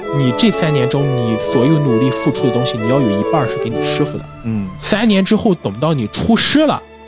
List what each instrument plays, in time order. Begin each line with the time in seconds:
0.00 tuba G#3, saxophone E4, horn B4, violin E5
0.26 saxophone D4
0.47 tuba A3, saxophone C#4, horn A4
0.94 saxophone F#4, horn B4, violin D5
1.40 tuba G#3, saxophone E4
1.84 tuba A3, horn A4, violin C#5
2.31 tuba F#3, saxophone F#4, violin D5
2.76 tuba G#3, saxophone E4, horn B4, violin E5
2.99 violin D5
3.21 tuba A3, violin C#5
3.46 saxophone F#4, horn A4
3.56 saxophone G4
3.68 tuba D3, saxophone F#4, violin D5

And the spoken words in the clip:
你这三年中你所有努力付出的东西，你要有一半是给你师傅的。嗯三年之后，等到你出师了，